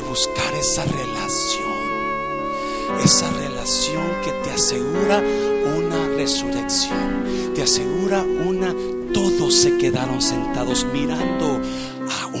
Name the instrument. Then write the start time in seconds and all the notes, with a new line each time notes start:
viola
0.00 C5
0.89 C#5
3.62 C5
4.50 G#4
6.32 C#4
7.26 F#4
9.07 F4
9.98 C#4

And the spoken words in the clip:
buscar esa relación. Esa relación que te asegura una resurrección, te asegura una todos se quedaron sentados mirando a